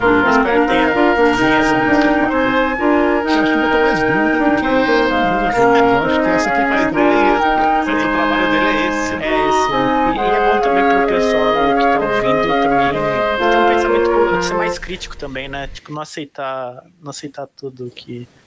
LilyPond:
<<
  \new Staff \with { instrumentName = "flute" } { \time 4/4 \tempo 4 = 130 ais'4 f''2 g''4~ | g''4 gis''2 g''4~ | g''2. f''4~ | f''4 dis''4 f''8 dis''8 gis''4 |
g''4 gis''2. | ais''4 gis''4 fis''4 f''4 | dis''4 f''4 dis''4 f''4 | dis''4 f''4 cis''4 c''4 | }
  \new Staff \with { instrumentName = "oboe" } { \time 4/4 f'4 ais'2.~ | ais'4 c''4 ais'2~ | ais'2 c''2 | ais'4. gis'4. ais'4~ |
ais'4 c''2. | dis''2 c''4 cis''4 | dis''4. cis''8 c''8 dis''4 cis''8 | c''2~ c''8 ais'4 a'8 | }
  \new Staff \with { instrumentName = "clarinet" } { \time 4/4 d'8 c'8 d'8 dis'8 f'8 d'8 dis'4~ | dis'2 f'4 dis'4~ | dis'1 | cis'4 dis'4 cis'8 dis'8 f'4 |
dis'1 | fis'4 dis'4 gis'2~ | gis'1~ | gis'4 f'2. | }
  \new Staff \with { instrumentName = "bassoon" } { \time 4/4 ais8 a8 ais8 c'8 d'8 ais8 dis'4 | d'4 c'4 d'4 dis'4 | dis4 dis'8 d'8 c'8 ais8 gis4 | ais4 c'4 cis'4 d'4 |
dis'4 gis2. | dis'4 c'4 gis4 cis'4 | c'4 cis'4 gis8 c'8 cis'4 | gis4 a4 ais4 f4 | }
>>